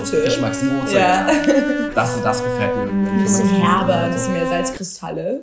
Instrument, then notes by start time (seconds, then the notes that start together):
cello
0.00 C#4
0.96 D4
1.92 B3
2.87 G3
3.78 C4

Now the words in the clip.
Geschmacksnote. Geschmacksnote, Ja. genau. Das und das gefällt mir irgendwie. Und Ein bisschen herber, ein so. bisschen mehr Salzkristalle.